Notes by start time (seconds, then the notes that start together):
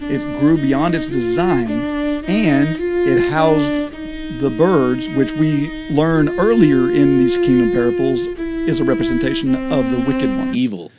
0.00 D4
0.56 D#4
1.10 F4
1.67 D4
2.23 D#4
2.78 F4
3.34 D4
3.92 D#4
6.13 F4
8.37 E4
9.46 C4